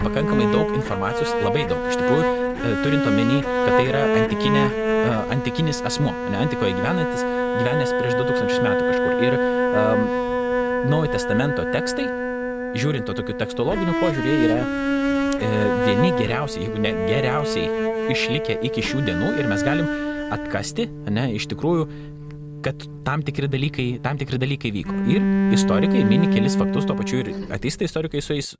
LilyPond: \new Staff \with { instrumentName = "cello" } { \time 4/4 \tempo 4 = 70 gis4 ais4 b4 cis'4 | b8 a8 gis8 a8 b2~ | b1~ | b1 |
e'8 dis'8 cis'4 b4 a4~ | a2 d'2 | d1~ | d4 g2. | }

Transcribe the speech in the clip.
pakankamai daug informacijos, labai daug, iš tikrųjų, e, turint omeny, kad tai yra antikinė antikinis asmuo, ne antikoje gyvenantis, gyvenęs prieš 2000 metų kažkur. Ir um, Naujojo testamento tekstai, žiūrint to tokių tekstologinių požiūrį, yra e, vieni geriausiai, jeigu ne geriausiai išlikę iki šių dienų ir mes galim atkasti, ne, iš tikrųjų, kad tam tikri dalykai, tam tikri dalykai vyko. Ir istorikai mini kelis faktus, tuo pačiu ir ateistai istorikai su jais